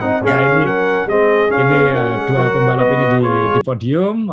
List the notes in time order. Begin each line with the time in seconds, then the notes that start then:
0.00 C4 D#4 D#5 F#5
0.22 C#4 G#4 F5
0.62 F#3 A#4 F#5
1.06 G#3 C4 G#4 D#5
1.48 C#4 F5
1.69 B3
1.93 A#3 F#4 F#5
2.13 G#3 G#4
2.35 F#3 F#4 A#4
2.75 B3 B4 D#5
3.22 F4 G#4 C#5
3.43 G#3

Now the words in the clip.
gitu. Ya. Nah ini ini ya, dua pembalap ini di di podium